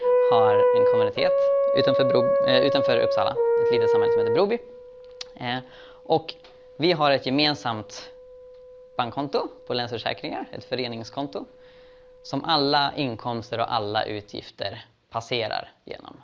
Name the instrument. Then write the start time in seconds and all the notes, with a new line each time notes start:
horn
0.00 B4
1.15 C#5
3.35 A#4
4.45 B4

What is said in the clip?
har en kommunitet utanför, Bro, eh, utanför Uppsala, ett litet samhälle som heter Broby. Eh, och vi har ett gemensamt bankkonto på Länsförsäkringar, ett föreningskonto, som alla inkomster och alla utgifter passerar genom.